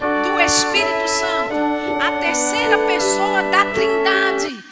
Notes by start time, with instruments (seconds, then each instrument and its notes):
0.00 tuba D4, trombone F#4, horn A4, trumpet D5
0.75 tuba C#4, trombone E4, trumpet E5
1.48 tuba D4, trombone D4, trumpet F#5
1.88 tuba C#4
2.24 tuba B3, horn B4
2.64 tuba A3
2.99 tuba G3, trumpet E5
3.73 tuba A3, trombone C#4, horn A4
4.11 horn G4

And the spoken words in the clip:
do Espírito Santo a terceira pessoa da Trindade.